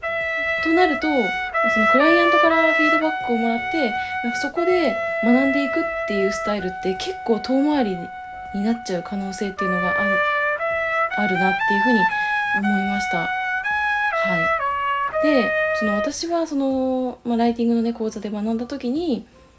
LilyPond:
\new Staff \with { instrumentName = "trumpet" } { \time 4/4 \tempo 4 = 119 e''2 fis''4 e''4 | d''4 e''4 fis''2~ | fis''4 e''2.~ | e''4 fis''2.~ |
fis''2. d''4~ | d''4 e''4 fis''8 g''8 a''4 | gis''4 fis''2 gis''4 | e''4 cis''4 dis''2 | }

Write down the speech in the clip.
となるとそのクライアントからフィードバックをもらってなんかそこで学んでいくっていうスタイルって結構遠回りになっちゃう可能性っていうのがあるなっていうふうに思いました。はい、でその私はその、まあ、ライティングのね講座で学んだ時に